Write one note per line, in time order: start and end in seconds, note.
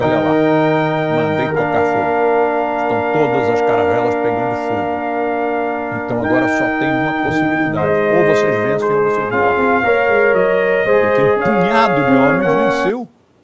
0.00 1.52 D#3
0.00 1.53 D#4
0.00 7.76 A#4
0.00 1.54 G5
1.52 6.17 A#3
1.52 6.23 D4
1.52 6.20 F5
6.21 7.24 D#4
6.21 9.32 D#4
6.21 7.75 G5
7.27 7.78 D#3
7.75 9.31 G#3
7.75 8.79 C5
7.75 8.79 D#5
8.79 9.83 G#4
8.79 9.30 C5
9.30 9.56 C#4
9.30 9.83 F4
9.30 10.34 F5
9.56 9.82 C4
9.82 10.08 A#3
9.82 10.87 A#4
9.82 10.85 C#5
10.08 10.32 G#3
10.32 10.84 F#3
10.32 11.38 D#5
10.84 11.35 G#3
10.84 12.41 G#4
10.84 11.37 C5
11.35 12.00 C#4
11.35 12.90 C#5
11.35 12.41 F5
12.06 12.43 C4
12.41 12.90 A#3
12.41 12.90 C#4
12.41 12.90 F#5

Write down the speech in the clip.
Olha lá, mandei tocar fogo. Estão todas as caravelas pegando fogo. Então agora só tem uma possibilidade: ou vocês vencem ou vocês morrem. E aquele punhado de homens venceu